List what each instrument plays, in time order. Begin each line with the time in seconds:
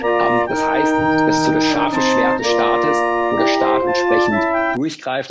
0.00 tuba A#3, saxophone F4 D5, clarinet A#5
0.46 tuba D#4, saxophone D#4 A#4, clarinet G5
0.98 tuba D#3
1.45 tuba D#4
1.68 tuba D4
1.91 tuba C4, saxophone C5, clarinet A5
2.38 tuba A#3, saxophone F4 D5, clarinet A#5
3.34 tuba E4, saxophone G4
3.58 saxophone C5
3.81 tuba F4, saxophone F4, clarinet A5
4.07 saxophone D5
4.28 tuba C#4, saxophone E4 E5
4.53 clarinet G5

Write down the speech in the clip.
Ähm, das heißt, das ist so das scharfe Schwert des Staates wo der Staat entsprechend durchgreift.